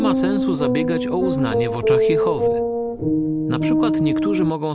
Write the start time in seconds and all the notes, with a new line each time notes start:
0.00 C4
0.58 B3
1.20 C4
1.50 A#3
1.81 A3
2.38 A#3
3.01 D#3
3.60 D#4